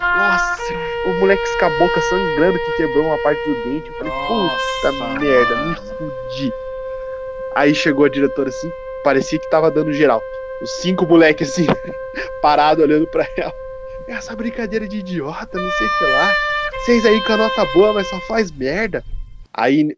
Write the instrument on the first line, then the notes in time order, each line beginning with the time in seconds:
oboe
0.00 F4
0.58 A#4
4.04 C5
5.19 D5
5.77 C5
15.56 D5
16.72 C5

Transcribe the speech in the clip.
nossa, o moleque com a sangrando que quebrou uma parte do dente. Eu falei, puta nossa, merda, mano. me fudi. Aí chegou a diretora assim, parecia que tava dando geral. Os cinco moleques assim, parado olhando para ela. Essa brincadeira de idiota, não sei o que lá. Vocês aí com a nota boa, mas só faz merda. Aí